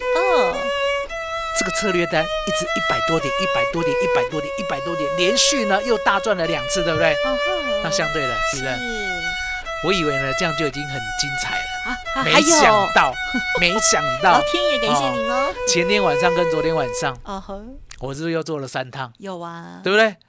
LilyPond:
\new Staff \with { instrumentName = "violin" } { \time 4/4 \tempo 4 = 112 b'4 cis''4 e''2 | dis''4 e''4 cis''4 b'4 | cis''1 | d''2. e''4 |
fis''2 e''2 | fis''2~ fis''8 e''4.~ | e''8 fis''4 e''4 d''4. | cis''4 b'2. | }